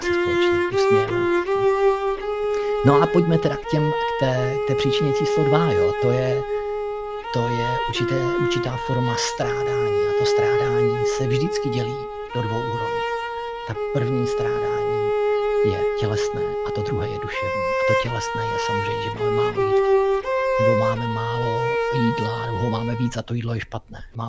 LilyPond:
\new Staff \with { instrumentName = "violin" } { \time 4/4 \tempo 4 = 83 f'4 g'8 f'8 g'4 gis'4~ | gis'4 ais'4 gis'2~ | gis'2 ais'4 f'4 | ais'4 gis'2.~ |
gis'4 ais'2 gis'4~ | gis'1 | c''4 ais'4. gis'8 g'4 | c''4 ais'2. | }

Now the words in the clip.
se společně usmějeme nad tím. No a pojďme teda k, těm, k, té, k té příčině číslo dva. Jo. To je, to je určité, určitá forma strádání. A to strádání se vždycky dělí do dvou úrovní. Ta první strádání je tělesné a to druhé je duševní. A to tělesné je samozřejmě, že máme málo jídla. Nebo máme málo jídla, nebo ho máme víc a to jídlo je špatné. Má